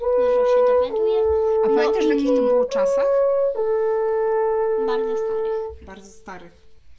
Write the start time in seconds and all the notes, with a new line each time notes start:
0.00 B4
0.89 A4
2.24 B4
2.68 C#5
3.55 A4